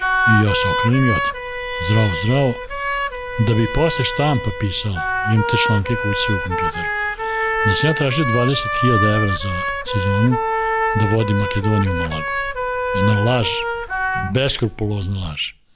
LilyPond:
\new Staff \with { instrumentName = "oboe" } { \time 4/4 \tempo 4 = 134 fis'4 b'4 cis''4 b'4~ | b'2 cis''4 b'4~ | b'2. fis'4 | ais'4 b'4. a'8 gis'4 |
a'2 cis''4 d''4~ | d''4 cis''4 b'4 a'4~ | a'4 b'4 a'8 b'8 cis''4 | b'2 ais'4 fis'4 | }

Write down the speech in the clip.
I ja se okrenem i odem. Zdravo, zdravo da bi posle štampa pisala, imam te članke kući sve u kompjuteru, da sam ja tražio 20.000 evra za sezonu da vodi Makedoniju u Malagu. Jedna laž, mm. beskrupulozna laž.